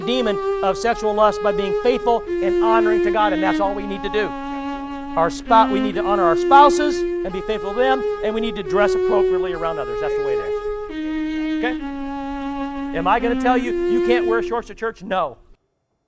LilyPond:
\new Staff \with { instrumentName = "viola" } { \time 4/4 \tempo 4 = 132 g'2 gis'2~ | gis'4 f'2 dis'4 | cis'1 | c'4 f'2. |
gis'2. fis'4~ | fis'4 gis'2. | dis'2 cis'2~ | cis'4 c'4 f'2 | }